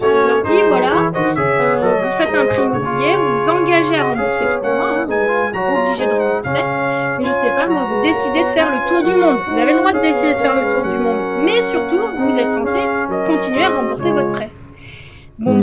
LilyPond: <<
  \new Staff \with { instrumentName = "trumpet" } { \time 4/4 \tempo 4 = 133 cis''4 c''4 cis''8 dis''8 e''4 | dis''2 cis''2~ | cis''8. dis''8 f''4 fis''4 gis''8.~ | gis''16 ais''4 gis''8 fis''8 f''4.~ f''16 |
gis''4 ais''2 gis''4 | fis''2 f''2 | fis''1 | f''4 dis''2 cis''4 | }
  \new Staff \with { instrumentName = "horn" } { \time 4/4 fis'4 gis'4. c''8 cis''4~ | cis''4 c''4 gis'2~ | gis'4~ gis'16 cis''2 b'8.~ | b'16 cis''4 c''4 cis''4.~ cis''16~ |
cis''4. b'8 cis''4. b'8 | ais'4 c''4 cis''4. b'8 | ais'2. gis'4~ | gis'4 ais'4 gis'8 fis'8 f'4 | }
  \new Staff \with { instrumentName = "trombone" } { \time 4/4 cis'4 dis'4 e'8 fis'8 gis'4 | a'8 fis'8 dis'8 gis'16 fis'8 f'4.~ f'16~ | f'8. fis'8 gis'4 cis'4 dis'8 f'16~ | f'16 fis'8 f'8 dis'4 cis'4.~ cis'16 |
f'4 fis'2 f'4 | fis'2 gis'4 cis'4~ | cis'2. dis'4 | cis'2 c'4 gis4 | }
  \new Staff \with { instrumentName = "tuba" } { \time 4/4 a4 gis8 fis8 e8 dis8 cis4 | fis4 gis4 cis2~ | cis4~ cis16 cis'8 b8 ais4 gis8.~ | gis16 fis4 gis4 cis4.~ cis16 |
cis'4 fis8 gis8 ais8 b8 cis'4 | fis4 dis'4 cis'8 b8 ais8 gis8 | fis2 ais4 c'4 | cis'4 fis4 gis4 cis4 | }
>>